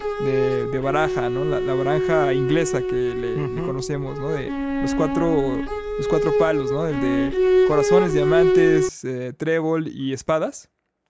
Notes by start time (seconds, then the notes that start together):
0.00 G#4
0.82 F#4
4.06 G#4
4.46 C#4
5.66 G#4
6.90 C#4
7.32 F#4
7.70 G#4
8.08 F#4